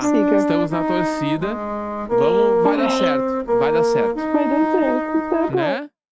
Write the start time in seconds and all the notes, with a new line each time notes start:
0.00 D4
0.69 D#4
1.40 G#3
2.08 A#3
2.75 C4
3.47 A#3
4.14 D#4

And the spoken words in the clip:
consiga. Estamos na torcida. Vamos, vai dar Ai. certo. Vai dar certo. Vai dar certo. Tá bom, Né?